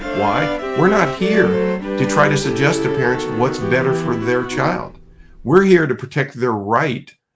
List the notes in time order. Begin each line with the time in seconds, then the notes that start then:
0.00 A3 D4 C5 F5
0.30 B3 D5
0.58 C4 G4 E5
1.19 F#3 A3 A4 D5
1.50 C5
1.80 G3 D4 G4 B4
2.41 C#3 E4 A4
2.99 D#3 B3 F#4
3.59 E3 G4
3.92 E4
4.19 B2 F#4
4.49 D#4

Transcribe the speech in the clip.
Why? We're not here to try to suggest to parents what's better for their child. We're here to protect their right